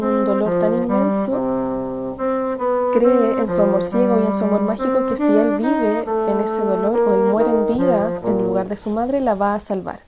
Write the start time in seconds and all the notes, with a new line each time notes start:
0.00 C4
0.44 F3
0.88 G3
1.29 C3
2.17 C4
2.58 B3
3.03 C4
3.47 F3
3.90 G3
4.77 C4
5.18 D4
5.61 D#4
6.05 A3
6.92 A#3
7.35 D#3
7.77 F3
8.21 A#2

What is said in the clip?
un dolor tan inmenso, cree en su amor ciego y en su amor mágico que si él vive en ese dolor o él muere en vida en lugar de su madre, la va a salvar.